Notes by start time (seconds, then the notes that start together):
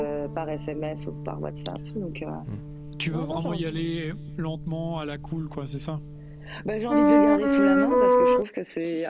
0.00 D3
6.88 D4
7.39 C#4
7.87 B3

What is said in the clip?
par SMS ou par WhatsApp. Donc, euh, Tu veux Non, vraiment y aller lentement, à la cool, quoi, c'est ça bah, j'ai envie de le garder sous la main parce que je trouve que c'est